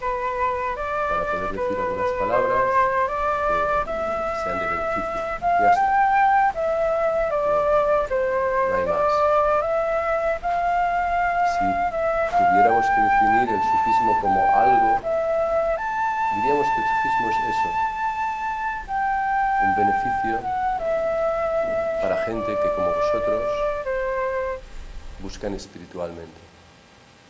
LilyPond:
\new Staff \with { instrumentName = "flute" } { \time 4/4 \tempo 4 = 78 b'4 d''4 b'4 c''4 | d''4 e''2 f''8 g''8~ | g''8 e''4 d''4 c''4 d''8~ | d''8 e''4 f''2 e''8 |
f''8 g''4 a''4 g''4 e''8~ | e''8 a''2.~ a''8~ | a''8 g''2 fis''8 e''4~ | e''4 d''2 c''4 | }